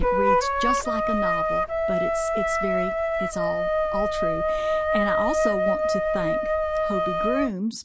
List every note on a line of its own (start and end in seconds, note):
0.01 0.40 B4
0.40 0.82 C#5
0.83 1.67 D#5
1.68 3.32 E5
3.32 7.48 D#5